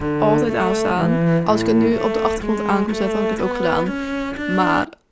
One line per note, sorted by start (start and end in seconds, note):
0.00 0.48 D3
0.48 0.96 A3
0.98 1.45 E3
1.45 1.92 A2
1.92 2.40 A3
2.40 2.89 G#3
2.90 3.39 A3
3.39 3.86 B3
3.86 4.35 C#4
4.37 4.85 D4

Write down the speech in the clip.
altijd aanstaan. Als ik het nu op de achtergrond aan kon zetten, had ik het ook gedaan. Maar